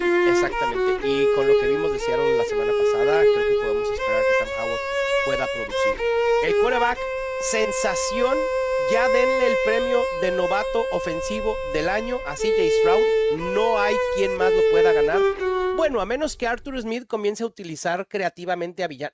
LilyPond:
\new Staff \with { instrumentName = "violin" } { \time 4/4 \tempo 4 = 121 f'4 ais'8 fis'8 gis'2 | ais'4 gis'2. | c''4 cis''2~ cis''8 c''8 | ais'4 gis'8 ais'8 c''2~ |
c''1~ | c''1~ | c''4 a'2 b'4~ | b'4 a'4. g'8 fis'4 | }